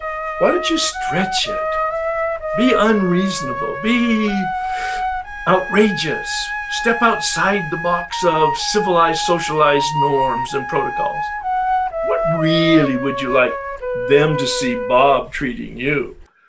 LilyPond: \new Staff \with { instrumentName = "flute" } { \time 4/4 \tempo 4 = 126 dis''2 fis''4 dis''4 | e''4 dis''4 cis''2~ | cis''4 fis''2 gis''4~ | gis''1~ |
gis''4 ais''4 gis''2 | ais''2 gis''2 | fis''4 e''4 dis''4 cis''4~ | cis''4 b'2. | }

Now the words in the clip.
Why don't you stretch it? Be unreasonable, be outrageous, step outside the box of civilized, socialized norms and protocols. What really would you like them to see Bob treating you?